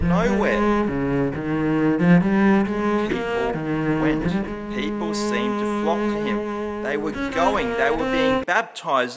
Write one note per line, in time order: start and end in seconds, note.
0.01 0.23 F3
0.23 0.43 G3
0.43 0.88 G#3
0.88 1.32 C#3
1.35 1.99 D#3
1.99 2.21 F3
2.21 2.65 G3
2.66 3.10 G#3
3.12 3.54 A#3
3.54 4.20 D#3
4.24 4.31 F3
4.31 4.42 G3
4.46 7.13 G#3
7.14 7.32 C#4
7.32 7.54 C4
7.55 7.99 A#3
7.99 8.43 C4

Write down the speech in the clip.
nowhere. But people went. People seemed to flock to him. They were going, they were being baptized,